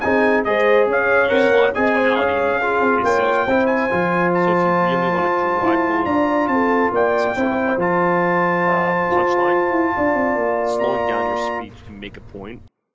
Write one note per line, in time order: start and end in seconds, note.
0.00 0.45 C4
0.00 0.45 D#4
0.00 0.46 G#4
0.00 0.43 G#5
0.44 0.86 G#3
0.44 1.29 G#4
0.44 0.89 C5
0.44 0.87 D#5
0.86 1.29 C#4
0.86 1.75 C#5
0.86 1.29 F5
1.29 1.50 C4
1.29 1.72 A#4
1.29 1.72 F#5
1.50 1.72 A#3
1.74 2.16 C4
1.74 2.61 G#4
1.74 1.96 D#5
1.74 2.15 G#5
1.96 2.17 C5
2.15 2.80 C#4
2.15 2.59 C#5
2.15 3.01 F5
2.59 3.47 F4
2.59 3.02 G#4
2.80 3.01 C4
3.03 3.46 A#3
3.03 3.45 C#5
3.03 3.66 G5
3.45 3.89 C4
3.45 3.90 E4
3.45 6.04 C5
3.66 4.30 G#5
3.90 5.17 F3
3.90 7.35 F4
4.34 6.05 A5
5.17 5.61 F4
5.62 6.05 E4
6.05 6.48 D4
6.05 6.48 D5
6.05 6.47 A#5
6.47 6.91 C4
6.47 6.93 A4
6.47 6.91 A5
6.91 7.34 A#3
6.91 7.36 D5
6.91 7.80 G5
7.36 7.76 C4
7.36 7.79 E4
7.36 9.95 C5
7.76 9.06 F3
7.76 11.68 F4
7.76 10.78 A5
9.10 9.71 F4
9.71 9.92 E4
9.95 10.14 D4
9.95 11.68 D5
10.14 10.35 C4
10.35 11.65 A#3
10.78 11.64 A#5